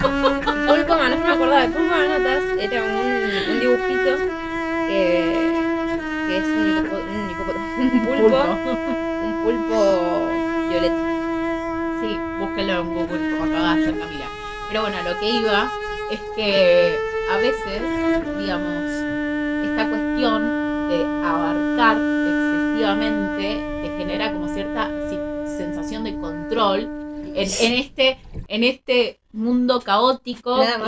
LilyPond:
\new Staff \with { instrumentName = "cello" } { \time 4/4 \tempo 4 = 70 cis'8 d'8 e'4 fis'4 g'4 | fis'4 e'2 dis'4 | e'1~ | e'2.~ e'16 dis'8.~ |
dis'16 gis'2. a'8.~ | a'8. e'8 d'2~ d'8.~ | d'1~ | d'1 | }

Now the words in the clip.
El pulpo mano, yo me acordaba, el pulpo manotas era un, un dibujito que, que es un, hipopo- un, hipopótamo, un pulpo, un pulpo violeta. Sí, búsquenlo en Google, como acaba de hacer Camila. Pero bueno, lo que iba es que a veces, digamos, esta cuestión de abarcar excesivamente te genera como cierta sensación de control en, en este en este mundo caótico,